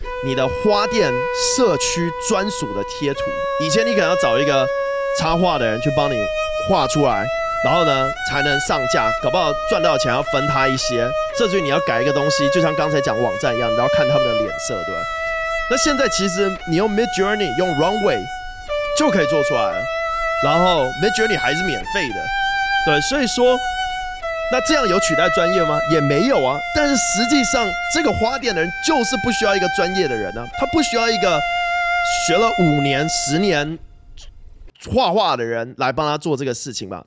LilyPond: \new Staff \with { instrumentName = "violin" } { \time 4/4 \tempo 4 = 57 b'2. cis''4~ | cis''4 dis''4.~ dis''16 e''4 fis''16~ | fis''16 e''8 dis''4 e''8 dis''8 cis''4~ cis''16~ | cis''8. d''4 e''2 fis''16~ |
fis''4.~ fis''16 d''4 e''4 fis''16~ | fis''8. a''16 g''4 fis''4 e''4~ | e''4 f''2 g''4~ | g''4 f''2. | }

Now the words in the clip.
你的花店社区专属的贴图。以前你可能要找一个插画的人去帮你画出来，然后呢才能上架，搞不好赚到钱要分他一些。甚至于你要改一个东西，就像刚才讲网站一样，你都要看他们的脸色，对吧？那现在其实你用 Midjourney 用 Runway 就可以做出来了，然后 Midjourney 还是免费的。对，所以说，那这样有取代专业吗？也没有啊。但是实际上，这个花店的人就是不需要一个专业的人呢、啊，他不需要一个学了五年、十年画画的人来帮他做这个事情吧。